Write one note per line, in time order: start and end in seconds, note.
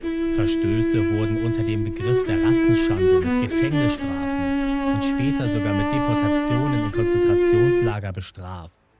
0.03 1.99 E4
1.99 2.24 F#4
2.25 2.97 E4
2.97 3.22 F#4
3.23 3.48 B3
3.50 3.71 E4
3.71 3.96 D4
3.98 5.44 C#4
5.44 6.92 D4
6.93 7.92 F4